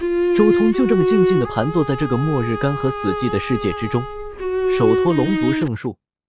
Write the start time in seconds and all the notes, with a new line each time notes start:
0.00 F4
0.73 F#4
1.44 G#4
4.39 F#4
5.09 D#4